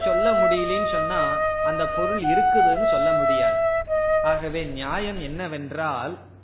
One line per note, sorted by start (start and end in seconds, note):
0.00 0.55 E5
0.55 2.20 D#5
2.21 2.74 F#5
2.74 3.84 E5
3.86 4.41 D#5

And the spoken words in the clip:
சொல்ல முடியலன்னு சொன்னா அந்த பொருள் இருக்குதுன்னு சொல்ல முடியாது. ஆகவே நியாயம் என்னவென்றால்